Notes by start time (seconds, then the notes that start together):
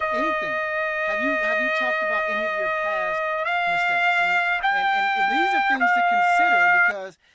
0.00 D#5
3.44 F5
4.62 G5
5.79 F5